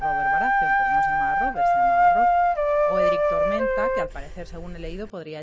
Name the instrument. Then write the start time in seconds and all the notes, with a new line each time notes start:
flute
0.00 G5
1.54 F5
2.55 D5
3.58 C5